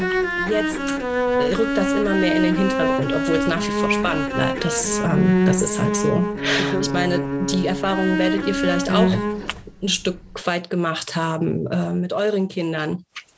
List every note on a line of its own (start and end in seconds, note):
0.00 0.24 F#4
0.24 0.49 F4
0.50 0.75 D#4
0.77 1.00 C#4
1.00 1.51 B3
1.54 2.05 C#4
2.05 2.55 D#4
2.55 3.03 C4
3.03 3.54 C#4
3.55 4.06 G#3
4.06 4.30 C#4
4.30 4.56 C4
4.58 4.84 A#3
4.84 5.10 G#3
5.11 5.60 F#3
5.60 6.36 G#3
6.36 7.88 C#3
7.88 8.39 D#4
8.40 8.87 C#4
8.87 9.13 F#3
9.14 9.40 G#3